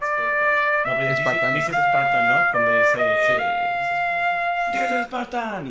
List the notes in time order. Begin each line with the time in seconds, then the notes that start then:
0.00 D5
0.85 E5
1.72 F5
2.53 D5
2.97 D#5
3.38 F5